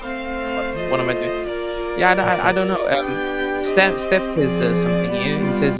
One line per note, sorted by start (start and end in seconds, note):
0.00 1.45 A3
0.00 0.74 C4
0.00 1.45 C5
0.00 0.74 F5
0.75 2.92 F4
0.75 1.46 D#5
1.46 2.92 A#3
1.46 2.91 A#4
1.46 2.91 D5
2.91 3.64 B3
2.91 3.99 D4
2.91 4.35 G4
2.91 3.65 G5
3.65 4.38 C4
3.65 4.36 D#5
3.99 5.06 C4
4.36 5.11 F3
4.36 5.09 G#4
4.36 5.77 D5
5.06 5.77 G3
5.06 5.77 B3
5.06 5.41 G4
5.41 5.77 F4